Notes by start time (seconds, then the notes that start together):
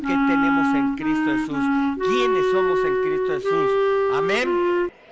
0.00 C#4
0.97 D#4
1.48 C#4
1.96 F#4
3.41 G4
4.42 F4